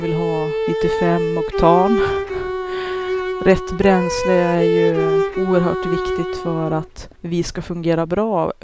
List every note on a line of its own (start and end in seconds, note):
0.00 1.51 A4
1.51 2.27 G4
2.29 3.80 F#4
3.80 4.56 B4
4.57 4.94 A4
4.94 5.32 G4
5.33 6.85 F#4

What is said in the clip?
vill ha 95 oktan? Rätt bränsle är ju oerhört viktigt för att vi ska fungera bra.